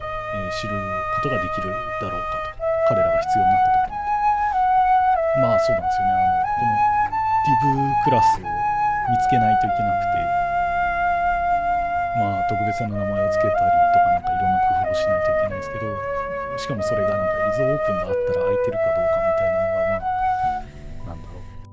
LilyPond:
\new Staff \with { instrumentName = "flute" } { \time 4/4 \tempo 4 = 93 dis''1 | e''4 fis''4 gis''4 fis''4 | e''4 fis''4 gis''4 a''4 | gis''8 a''8 gis''4 fis''4 f''4~ |
f''1 | dis''4 f''4 fis''4 dis''4 | cis''2 dis''2 | b'4 e''2 fis''4 | }